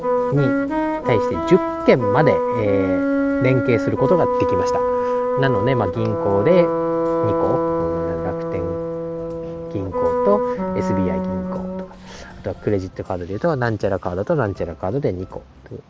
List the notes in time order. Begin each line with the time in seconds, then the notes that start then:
0.00 B3
0.34 C#4
0.69 D#4
1.02 B3
1.32 E4
1.98 B3
2.63 C#4
3.94 B3
5.93 E3
9.90 B3
10.56 F#3